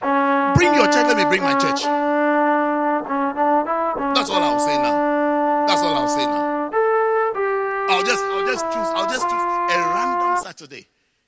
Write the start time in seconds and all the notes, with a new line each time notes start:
0.02 C#4
0.61 D4
1.38 C#4
1.81 D4
3.08 C#4
3.35 D4
3.65 E4
3.98 C#4
4.31 D4
6.72 A4
7.34 G4
8.55 E4
9.20 F4